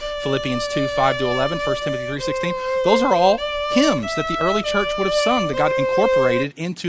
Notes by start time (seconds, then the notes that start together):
0.00 D5
2.18 C5
3.37 D5
4.02 E5
4.63 D5
5.52 C5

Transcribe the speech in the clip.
Philippians 2 5 to 11, 1 Timothy 3 16. Those are all hymns that the early church would have sung that got incorporated into